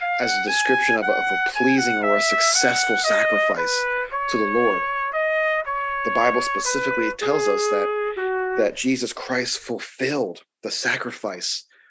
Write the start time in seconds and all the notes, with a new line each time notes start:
0.00 F5
0.21 F#5
0.47 G#5
1.01 F#5
1.54 G#5
1.78 F#5
2.02 E5
2.54 F#5
3.03 D#5
3.56 B4
4.11 C#5
5.12 D#5
5.65 C#5
6.64 B4
7.21 G#4
8.17 F#4